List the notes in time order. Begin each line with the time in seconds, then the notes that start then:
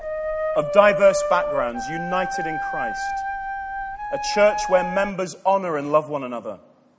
0.00 D#5
0.58 D5
1.73 G5
3.96 G#5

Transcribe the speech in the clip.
of diverse backgrounds united in Christ. A church where members honor and love one another,